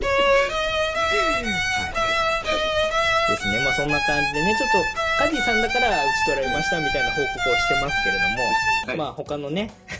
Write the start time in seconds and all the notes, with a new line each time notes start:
0.02 C#5
0.49 D#5
0.94 E5
1.43 F#5
1.94 E5
2.44 D#5
2.90 E5
3.39 F#5
3.88 G#5
4.33 A5
4.96 E5
5.32 F#5
5.68 G5
5.90 A5
6.42 G5
7.37 F5
7.88 G5
8.36 A5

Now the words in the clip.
はいはい。ですね。まあそんな感じでね、ちょっと、カジーさんだから打ち取られましたみたいな報告をしてますけれども、はいまあ他のね、